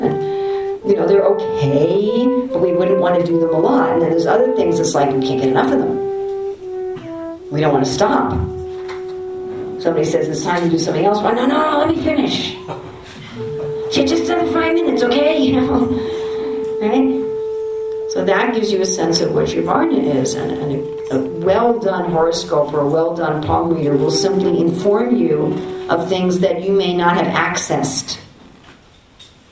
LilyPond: \new Staff \with { instrumentName = "horn" } { \time 4/4 \tempo 4 = 73 g'4 a'4. b'8 c''4 | b'4 a'4 g'2 | fis'8 e'8 fis'2.~ | fis'1~ |
fis'16 a'2.~ a'8.~ | a'1~ | a'1~ | a'4 g'4 fis'2 | }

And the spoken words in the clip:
And you know, they're okay, but we wouldn't want to do them a lot. And then there's other things it's like we can't get enough of them. We don't want to stop. Somebody says it's time to do something else. Well, no, no, no, let me finish. Just another five minutes, okay? You know, right? So that gives you a sense of what your varna is, and, and a, a well done horoscope or a well done palm reader will simply inform you of things that you may not have accessed